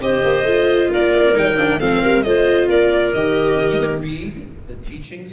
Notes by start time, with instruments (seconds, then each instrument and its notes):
0.00 tuba C4, viola G4, clarinet C5, violin D#5
0.23 tuba A#3
0.43 tuba A3, viola F4
0.91 tuba A#3, clarinet A#4, violin D5
1.33 tuba D#3, viola D#4, violin G5
1.57 viola D4
1.79 tuba F3, viola C4, clarinet A4, violin F5
2.01 tuba G3, clarinet A#4
2.22 tuba A3, viola F4, clarinet C5, violin D#5
2.68 tuba A#3, clarinet A#4, violin D5
3.13 tuba D#3, viola G4, violin D#5